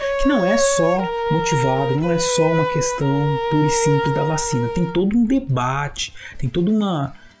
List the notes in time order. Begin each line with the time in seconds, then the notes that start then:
0.00 C#5
0.98 A#4
2.02 B4
3.00 A#4